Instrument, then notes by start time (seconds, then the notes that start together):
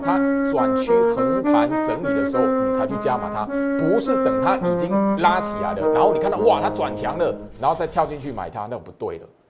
bassoon
0.00 C#4
0.55 C4
0.86 A#3
1.15 C4
1.42 D4
1.69 D#4
2.02 C#4
2.32 C4
2.88 G#3
3.46 C#4
4.04 C4
4.60 F3
4.89 G3
5.22 G#3
5.78 D#3
6.34 G#2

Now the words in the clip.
它转趋横盘整理的时候，你才去加码它，不是等它已经拉起来了，然后你看到哇，它转强了，然后再跳进去买它，那不对了。